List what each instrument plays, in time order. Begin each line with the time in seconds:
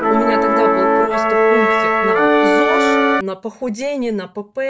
0.00 bassoon A3, horn C#4, trumpet E4 A4
1.09 horn A4, trumpet C#5 E5
2.14 bassoon D4, trumpet D5 F#5
2.69 bassoon C#4